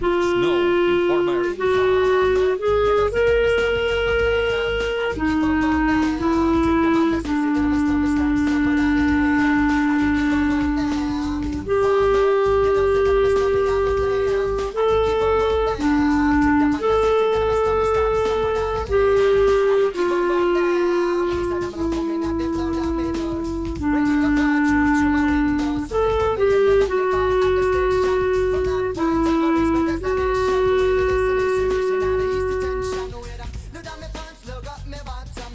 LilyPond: \new Staff \with { instrumentName = "clarinet" } { \time 4/4 \tempo 4 = 58 f'4. fis'4 gis'8 ais'4~ | ais'4 dis'4 e'4 d'4~ | d'2.~ d'16 g'8.~ | g'2~ g'16 a'4 d'8.~ |
d'16 a'2 g'4 f'8.~ | f'4 e'2 d'4~ | d'4 a'8 g'8 fis'2 | e'4 fis'2. | }